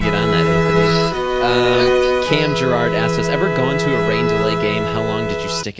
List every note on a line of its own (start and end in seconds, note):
0.00 1.12 E3
0.00 1.11 G#4
0.00 5.63 B4
0.00 1.13 E5
1.11 2.25 B3
1.11 2.24 F#4
1.11 2.26 D#5
2.25 5.63 E3
2.25 5.63 G#4
2.25 5.63 E5